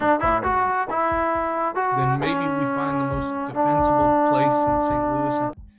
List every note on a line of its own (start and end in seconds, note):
0.00 0.20 D4
0.20 0.42 E4
0.43 0.87 F#4
0.90 1.75 E4
1.75 2.19 F#4
2.23 3.54 C#4
3.54 5.53 D4